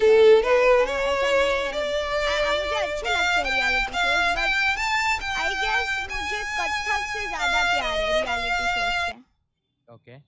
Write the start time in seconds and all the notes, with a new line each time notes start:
0.00 A4
0.42 B4
0.85 C#5
1.72 D5
3.04 F5
3.44 G5
3.93 F5
4.36 G5
4.76 A5
5.20 G5
6.09 G#5
7.39 F5
7.81 D#5
8.26 F5